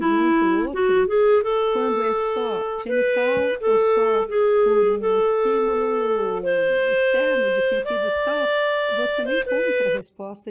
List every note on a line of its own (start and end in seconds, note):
0.00 0.68 E4
0.72 1.07 F#4
1.07 1.43 G#4
1.43 2.85 A4
2.87 3.59 B4
3.60 4.28 A4
4.28 4.99 G#4
5.00 6.43 A4
6.43 7.84 C5
7.84 9.25 D5
9.25 9.43 C5
9.45 9.99 B4